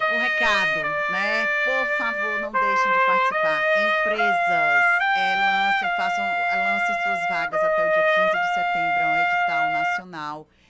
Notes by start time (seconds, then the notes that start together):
0.00 D#5
0.83 D5
2.53 C5
3.31 D#5
4.17 F5
5.00 G5
5.83 F5
7.52 D#5
8.33 F5